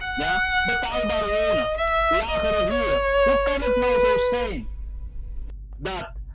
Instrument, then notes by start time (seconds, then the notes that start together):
violin
0.00 F#5
0.91 D#5
1.77 E5
2.28 D#5
2.70 C#5
3.61 B4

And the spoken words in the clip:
Ja, betaalbaar wonen, lagere huren. Hoe kan het nou zo zijn dat